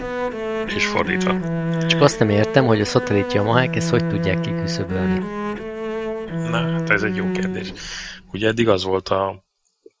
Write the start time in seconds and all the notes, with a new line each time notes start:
0.00 B3
0.32 A3
0.69 G#3
1.06 F#3
1.40 E3
2.10 A3
2.83 B3
3.50 E3
4.88 F#3
5.21 G#3
5.58 A3
6.30 E3
6.97 F#3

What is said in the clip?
És fordítva. Csak azt nem értem, hogy a szatellit Yamahák ezt hogy tudják kiküszöbölni. Na, hát ez egy jó kérdés. Ugye eddig az volt a,